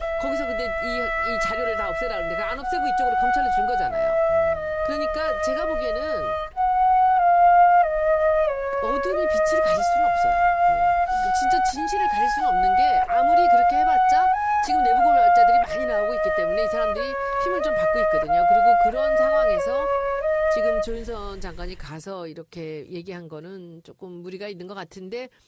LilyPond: \new Staff \with { instrumentName = "flute" } { \time 4/4 \tempo 4 = 92 e''1 | fis''2 e''4 dis''4~ | dis''2 fis''4 f''4 | dis''4 cis''4 dis''4 f''4~ |
f''4 fis''4 gis''4 fis''4 | f''4 fis''4 gis''8 fis''8 f''4 | dis''2 cis''4 dis''4 | f''4 dis''4 cis''4 dis''4 | }